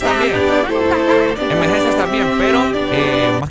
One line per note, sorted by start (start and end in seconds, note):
0.00 0.33 C4
0.00 0.31 C4
0.00 0.67 G4
0.00 0.33 E5
0.31 0.65 B3
0.31 0.66 D4
0.31 0.68 D5
0.66 1.36 A3
0.66 1.35 E4
0.66 1.37 A4
0.66 1.35 C5
1.35 2.05 B3
1.35 2.06 D4
1.35 3.41 G4
1.35 2.04 D5
2.05 2.74 C4
2.05 2.73 C4
2.05 2.72 E5
2.72 3.41 B3
2.72 3.41 D4
2.72 3.40 D5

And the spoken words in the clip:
sea, también. porque uno nunca sabe, Ricardo. Emergencias también, pero eh, más